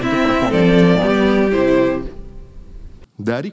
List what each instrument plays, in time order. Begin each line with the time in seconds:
0.00 viola C4, cello C4, violin E4 E5
0.49 cello F3, violin A4 D5
0.98 cello G3, viola B3, violin G4
1.51 cello C3, viola E4, violin C5